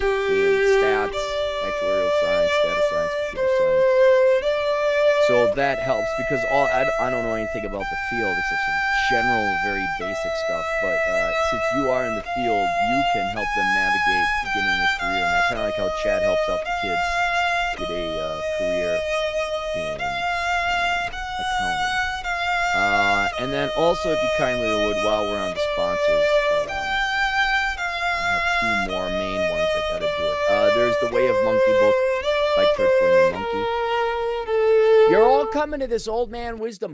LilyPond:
\new Staff \with { instrumentName = "violin" } { \time 4/4 \tempo 4 = 54 g'4 d''2 c''4 | d''4 e''2 g''4~ | g''4 e''2 f''4 | gis''4 g''8 f''8 dis''4 f''4 |
dis''2 f''4 fis''4 | f''4 dis''2 d''4 | g''4 f''4 dis''4 d''4 | c''4 d''8 c''8 ais'4 a'4 | }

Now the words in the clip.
in stats, actuarial science, data science, computer science. So that helps because all I, I don't know anything about the field except sort of general, very basic stuff. But uh, since you are in the field, you can help them navigate getting a career in that. Kind of like how Chad helps out the kids get a uh, career in um, accounting. Uh, and then also, if you kindly would, while we're on the sponsors, um, I have two more main ones that got to do it. Uh, there's the Way of Monkey book by Turd Flinging Monkey. You're all coming to this old man wisdom.